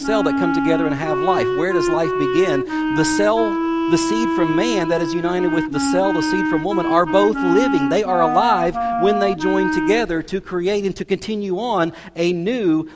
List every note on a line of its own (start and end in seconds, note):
0.00 1.00 C#4
1.02 1.66 F#4
1.66 1.99 F4
1.99 2.65 F#4
2.65 3.32 D#4
3.33 5.33 E4
5.34 5.67 D#4
5.69 5.99 C#4
5.99 6.66 D#4
6.66 7.00 E4
7.02 7.31 D#4
7.31 7.97 C#4
8.04 8.70 B3
8.71 9.36 A#3
9.36 10.03 D#4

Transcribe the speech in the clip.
cell that come together and have life. Where does life begin? The cell the seed from man that is united with the cell, the seed from woman, are both living. They are alive when they join together to create and to continue on a new